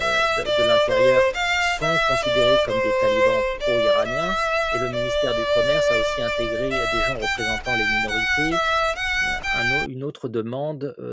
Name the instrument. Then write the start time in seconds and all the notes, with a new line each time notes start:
violin
0.00 E5
0.45 D5
0.88 C5
1.34 F5
1.81 E5
2.22 D5
2.68 C5
3.60 D5
4.05 E5
4.93 D5
6.70 E5
7.21 G5
7.38 F#5
7.65 G5
8.08 F#5
8.51 E5
8.95 F#5
9.43 G5